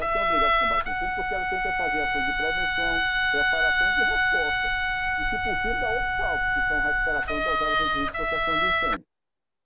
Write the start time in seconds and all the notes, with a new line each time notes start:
0.00 E5
0.84 F#5
7.27 D#5
8.13 E5